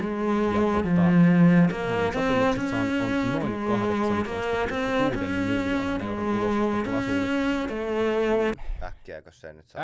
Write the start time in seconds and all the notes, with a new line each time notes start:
0.00 G#3
0.83 F3
1.71 A#3
2.13 C4
2.56 C#4
3.41 G#3
4.25 A#3
4.69 C4
5.14 C#4
6.00 G#3
6.85 C#4
7.68 A3